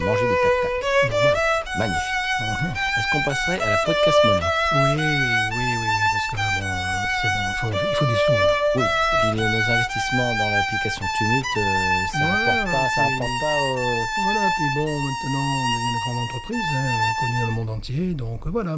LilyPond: \new Staff \with { instrumentName = "violin" } { \time 4/4 \tempo 4 = 109 b'4. cis''8 d''8 e''8 fis''4~ | fis''4 g''4 fis''8 e''8 d''4 | e''4 fis''4 a''4. g''8 | fis''2 d''2 |
e''4 fis''4 g''2 | a''8. b''16 a''4 g''4 a''4 | ais''4 a''2 ais''4~ | ais''2 a''2 | }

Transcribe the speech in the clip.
mangé du tac-tac. normal. Magnifique. Est-ce qu'on passerait à la podcast monnaie? Oui, oui, oui, oui, parce que là, bon, c'est bon, il faut, il faut des sous maintenant. Oui. Et puis nos investissements dans l'application Tumult, euh, ça Voilà, rapporte pas, ça puis- rapporte pas. euh, Voilà, puis bon, maintenant, on devient une grande entreprise, hein, connue dans le monde entier. Donc voilà,